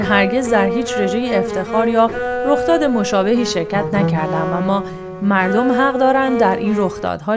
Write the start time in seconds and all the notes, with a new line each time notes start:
0.03 B3
0.46 A#3
0.86 B3
1.26 A#3
1.47 G#3
1.66 A#3
2.11 B3
3.35 G#3
3.74 D#3
3.97 E3
4.16 F#3
5.42 B3
6.24 A#3
6.65 G#3